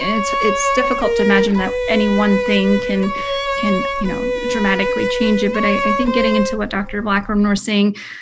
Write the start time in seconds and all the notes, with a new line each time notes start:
0.00 C#5
1.01 A#4
1.54 B4
3.03 C#5
4.04 B4
5.54 C#5
6.06 C5